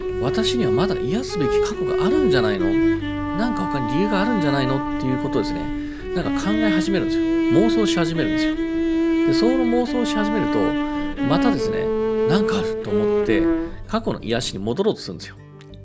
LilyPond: \new Staff \with { instrumentName = "viola" } { \time 4/4 \tempo 4 = 140 fis'2. gis'4 | fis'2 e'4 d'4~ | d'1~ | d'2 fis'8 cis'8 dis'4 |
e'2. dis'4 | e'2. d'4~ | d'2 cis'4 a4~ | a2 gis4 e4 | }